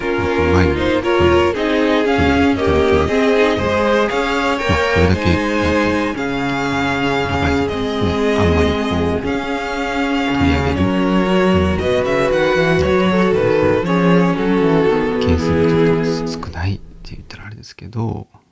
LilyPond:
<<
  \new Staff \with { instrumentName = "violin" } { \time 4/4 \tempo 4 = 117 ais'4. c''8 cis''4 dis''4 | f''4 dis''2. | f''4 g''4 gis''2 | f''2. dis''4~ |
dis''2 f''2~ | f''4 cis''2 dis''8 e''8 | fis''4 cis''4 b'4 cis''4 | a'2 gis'2 | }
  \new Staff \with { instrumentName = "violin" } { \time 4/4 f'2 ais'4 gis'4~ | gis'4 g'4 gis'4 c''4 | cis''2 c''2 | gis'1~ |
gis'1~ | gis'4 ais'2 b'4~ | b'4. a'4. gis'4 | fis'2 e'2 | }
  \new Staff \with { instrumentName = "viola" } { \time 4/4 cis'4. dis'8 f'4 dis'4 | cis'4 ais4 c'8 dis'8 gis'4~ | gis'4 ais'4 dis'2 | cis'2. c'4~ |
c'2 cis'2~ | cis'2 fis'2~ | fis'2. cis'4~ | cis'4 b2. | }
  \new Staff \with { instrumentName = "cello" } { \time 4/4 ais2. c'4 | cis'2 c'4 gis4 | cis'4 ais4 gis2 | cis2. gis4~ |
gis2 cis'2 | cis4 fis2 b,8 cis8 | dis8 e8 fis4 dis4 f4 | fis8 e8 dis8 b,8 e2 | }
>>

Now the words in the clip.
オープン前なのにこんなに取り上げていただけるっていうのは、まあ、それだけ、なんていうんでしょうかね、あの、裏返せばですね、あんまりこう、取り上げる、うん、なんていうんですかね、その、件数がちょっと少ないって言ったらあれですけど、